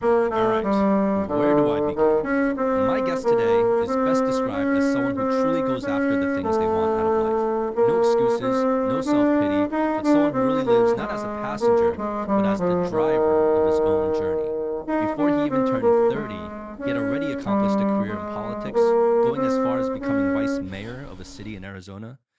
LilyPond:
\new Staff \with { instrumentName = "bassoon" } { \time 4/4 \tempo 4 = 93 ais8 a8 g4 d4 dis8 cis'8 | c'4 ais4 c'4 cis'4 | c'4 cis'4 a2 | ais4 c'4 d'4 dis'8 d'8 |
c'8 ais8 gis4 ais8 gis8 g8 f8 | dis2. dis'8 d'8 | c'8 ais8 gis4 cis'4 g4 | gis4 ais4 c'4 cis'4 | }